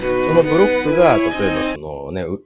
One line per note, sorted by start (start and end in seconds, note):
0.00 0.44 B2
0.00 0.88 D#4
0.00 0.44 F#4
0.00 0.44 B4
0.44 0.88 B3
0.44 1.10 B4
0.44 0.88 F#5
0.88 1.32 E4
0.88 1.33 E4
0.88 1.76 G#5
1.10 1.30 C#5
1.30 1.76 C4
1.30 1.76 D#4
1.30 1.74 D#5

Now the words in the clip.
そのブロックが、例えばそのね、